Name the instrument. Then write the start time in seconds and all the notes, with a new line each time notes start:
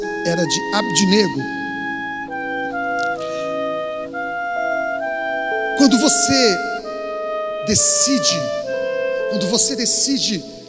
clarinet
0.00 G#5
0.45 A#5
1.37 G#5
2.28 G5
2.71 F5
3.16 D#5
4.12 F5
5.00 G5
5.89 F5
6.83 D#5
7.76 D5
8.63 C5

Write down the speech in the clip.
era de Abdinego. Quando você decide, quando você decide